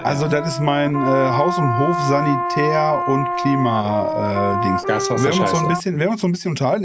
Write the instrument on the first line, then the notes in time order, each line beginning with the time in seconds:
trombone
0.00 E4
0.93 F4
3.87 D#4
4.34 F4
4.83 G4
5.32 F4